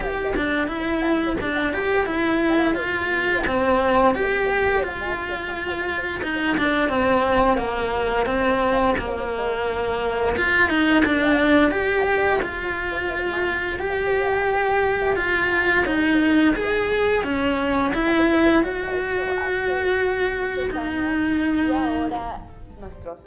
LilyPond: \new Staff \with { instrumentName = "cello" } { \time 4/4 \tempo 4 = 87 g'8 d'8 e'4 d'8 g'8 e'4 | f'4 c'4 g'4 f'4~ | f'4 dis'8 d'8 c'4 ais4 | c'4 ais2 f'8 dis'8 |
d'4 g'4 f'2 | g'2 f'4 dis'4 | gis'4 cis'4 e'4 fis'4~ | fis'2 dis'2 | }